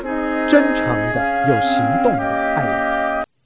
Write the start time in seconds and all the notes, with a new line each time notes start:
0.00 C4 D#4 G#4
0.07 D#5
1.11 C#4 F5
1.62 C4
2.17 A#3 G4 D#5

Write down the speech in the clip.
真诚的、有行动的爱人。